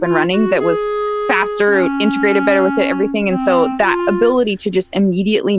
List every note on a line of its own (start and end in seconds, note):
0.00 0.27 F4
0.30 0.57 F#4
0.57 1.65 G#4
1.67 3.27 C#4
3.27 3.81 C4
3.81 4.35 F4